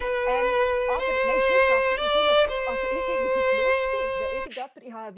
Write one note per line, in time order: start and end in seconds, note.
0.00 0.98 B4
0.98 1.97 C5
1.97 2.47 D5
2.48 4.47 C5